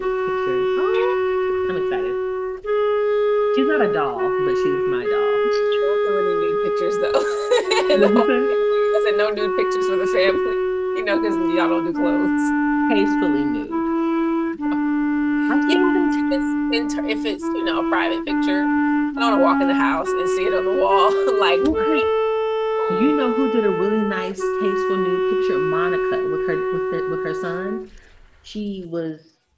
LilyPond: \new Staff \with { instrumentName = "clarinet" } { \time 4/4 \tempo 4 = 69 fis'2. gis'4~ | gis'8. fis'4 gis'2~ gis'16~ | gis'8. fis'8 gis'4. fis'4~ fis'16~ | fis'8. e'4 d'2 e'16~ |
e'8. d'2.~ d'16 | e'4 d'4 cis'4 fis'4 | g'4 a'2. | fis'1 | }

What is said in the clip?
picture. Oh, I'm excited. She's not a doll, but she's my doll. Don't do any nude pictures though. I said no nude pictures for the family. You know, because y'all don't do clothes. Tastefully nude. No. I yeah, them. T- if, it's, if it's you know a private picture, I don't want to walk in the house and see it on the wall. like, okay. you know who did a really nice, tasteful nude picture? Monica with her with her, with her son. She was